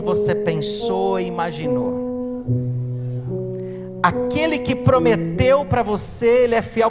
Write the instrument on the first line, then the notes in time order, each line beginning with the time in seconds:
tuba
0.00 G#3
0.79 A#3
1.62 B3
2.47 B2
3.27 F#3
4.11 B3
4.95 E3
5.33 F#3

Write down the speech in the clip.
você pensou e imaginou. Aquele que prometeu para você, ele é fiel